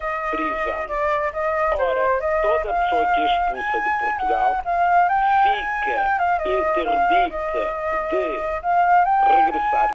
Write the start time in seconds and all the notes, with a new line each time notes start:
0.00 D#5
0.87 D5
1.32 D#5
1.78 C5
2.20 D#5
2.66 F5
3.54 G#5
4.17 F#5
4.64 F5
5.08 G5
5.52 G#5
5.96 G5
6.18 F5
6.39 D#5
6.84 F5
7.29 D#5
8.62 F5
9.04 G5
9.50 G#5